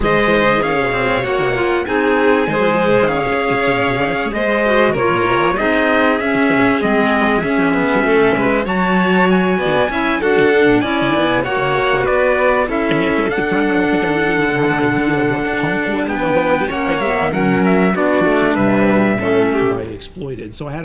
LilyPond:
<<
  \new Staff \with { instrumentName = "trumpet" } { \time 4/4 \tempo 4 = 97 dis''4 f''4 fis''4 gis''4~ | gis''4 f''2 dis''4 | cis''4 dis''4 e''4 dis''4 | e''2 a''4 gis''4~ |
gis''8 fis''4 gis''4 fis''4 d''8~ | d''8 e''4 fis''2~ fis''8~ | fis''2 g''4 fis''8 e''8 | fis''8 e''8 d''4 e''2 | }
  \new Staff \with { instrumentName = "violin" } { \time 4/4 c''4 cis''2 gis'4 | c''4 cis''2 c''4 | ais'4 gis'2.~ | gis'4 a'8 b'8 cis''4. d''8 |
e''8 a'4 d''4 cis''4 b'8~ | b'8 a'2.~ a'8~ | a'2 b'4 cis''4 | ais'4 fis'4 b'4 a'8 g'8 | }
  \new Staff \with { instrumentName = "clarinet" } { \time 4/4 gis'2 fis'8 f'8 dis'4 | gis'2.~ gis'8 fis'8 | f'4 dis'4 cis'4 c'4 | cis'2 fis'2 |
e'8 fis'8 d'8 e'4 fis'4.~ | fis'8 e'4 d'2~ d'8~ | d'2. cis'8 b8 | cis'4 d'2 cis'4 | }
  \new Staff \with { instrumentName = "cello" } { \time 4/4 gis4 cis'8 c'8 ais4 c'4 | gis4 cis'2 gis4 | ais4 c'4 cis'4 gis4 | cis'8 b8 a8 gis8 fis4. b8 |
cis'8 d'4 cis'8 b8 ais4 b8~ | b8 cis'4 d'4.~ d'16 d8.~ | d4 d'4 b4 ais4 | fis4 b8 a8 g4 a4 | }
>>